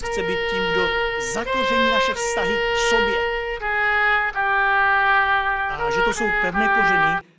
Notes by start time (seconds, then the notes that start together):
0.02 A#4
1.45 C5
2.15 A#4
3.60 G#4
4.33 G4
5.78 A#4
6.15 G#4
6.53 G4